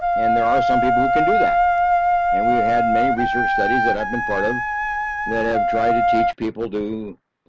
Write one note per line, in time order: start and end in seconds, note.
0.00 3.16 F5
3.16 3.95 G5
3.97 5.53 G#5
5.53 6.32 F5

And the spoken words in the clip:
And there are some people who can do that. And we've had many research studies that I've been part of that have tried to teach people to